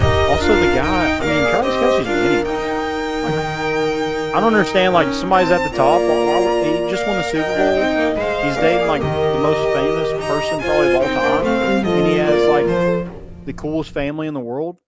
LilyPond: <<
  \new Staff \with { instrumentName = "violin" } { \time 4/4 \tempo 4 = 147 dis''4 f''4 g''4 f''4 | dis''4 f''4 g''2~ | g''1~ | g''4 a''4 ais''2~ |
ais''4 f''4 g''2 | f''2 dis''2~ | dis''4 ais''4 gis''4 g''4 | f''4 dis''4 d''4 c''4 | }
  \new Staff \with { instrumentName = "horn" } { \time 4/4 ais'2~ ais'8 dis''8 d''4 | c''4 ais'2.~ | ais'1~ | ais'4 c''4 d''2~ |
d''2 dis''2~ | dis''4 d''4 ais'2~ | ais'4 dis''4 c''2~ | c''4 a'4 ais'4. a'8 | }
  \new Staff \with { instrumentName = "viola" } { \time 4/4 g'4 f'4 dis'4 ais'8 gis'8 | g'4 f'4 dis'2~ | dis'1~ | dis'2 f'2~ |
f'4 ais'2 dis'4 | c''4 ais'8 gis'8 g'2~ | g'2 f'4 dis'8 d'8 | c'4 f'2. | }
  \new Staff \with { instrumentName = "double bass" } { \time 4/4 dis'4 d'4 dis'4 ais4 | c'4 d'4 dis'2 | dis2. dis'4 | cis'4 c'4 ais2~ |
ais2 dis'8 d'8 c'8 ais8 | gis4 ais4 dis2~ | dis4 dis'4 f'4 c'8 ais8 | a8 g8 f4 ais4 f4 | }
>>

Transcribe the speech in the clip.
Yeah. Also the guy, I mean, Travis Kelce's winning right now. Like I don't understand like somebody's at the top. Why, why he just won the Super Bowl? He's dating like the most famous person probably of all time and he has like the coolest family in the world.